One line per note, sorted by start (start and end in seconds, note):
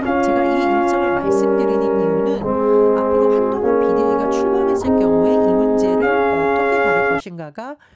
0.00 2.40 C#4
0.00 1.22 C#4
0.00 1.23 F4
0.00 1.22 F5
1.22 2.42 G3
1.22 2.41 A#4
1.22 6.01 D#5
2.41 3.61 G#3
2.41 3.60 C4
2.41 4.21 G#4
3.60 4.81 A#3
3.60 4.80 C#4
4.23 4.83 G4
4.83 6.02 C4
4.83 6.03 D#4
4.83 7.20 G#4
6.01 7.20 C#4
6.01 7.20 F5